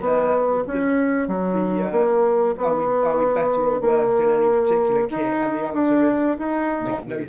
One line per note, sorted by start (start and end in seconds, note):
0.00 0.64 B3
0.66 1.27 C#4
1.27 1.91 F#3
1.91 2.55 A#3
2.57 3.80 B3
3.80 5.08 A#3
5.10 5.73 D#4
5.73 6.37 D4
6.38 7.02 D#4